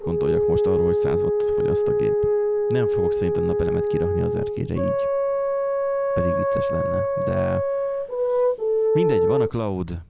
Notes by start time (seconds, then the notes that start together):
0.00 G#4
4.74 C#5
8.08 B4
8.58 A4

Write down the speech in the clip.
gondoljak most arról, hogy 100 wattot fogyaszt a gép. Nem fogok szerintem napelemet kirakni az erkére így. Pedig vicces lenne, de mindegy, van a cloud,